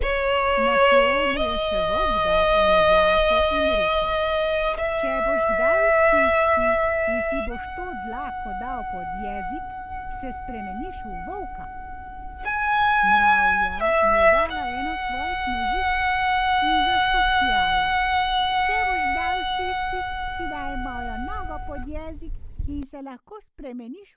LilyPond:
\new Staff \with { instrumentName = "violin" } { \time 4/4 \tempo 4 = 88 cis''2 dis''2~ | dis''2. e''4~ | e''2. fis''4~ | fis''1~ |
fis''2~ fis''16 gis''4.~ gis''16~ | gis''16 e''4 fis''2~ fis''8.~ | fis''1~ | fis''1 | }